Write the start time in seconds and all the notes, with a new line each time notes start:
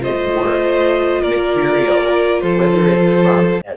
0.00 A3 F4 C5 D#5
1.21 A#3 A#4 D5
2.40 F3 A4 C5